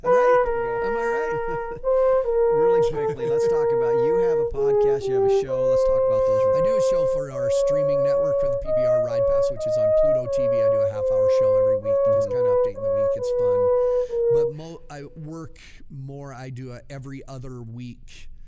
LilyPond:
\new Staff \with { instrumentName = "horn" } { \time 4/4 \tempo 4 = 132 b'4 ais'2. | c''4 ais'4. a'8 ais'4~ | ais'2 gis'4 g'4 | c''1 |
cis''2. dis''4 | cis''4 dis''4. cis''4. | c''2 cis''4 b'4 | cis''4 b'2 ais'4 | }